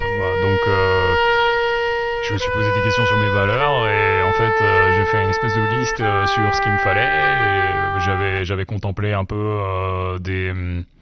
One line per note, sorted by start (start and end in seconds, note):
0.00 2.39 A#4
2.40 3.58 B4
3.58 5.98 A4
5.99 8.39 G4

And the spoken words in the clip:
Donc je me suis posé des questions sur mes valeurs et en fait j'ai fait une espèce de liste sur ce qu'il me fallait j'avais j'avais contemplé un peu des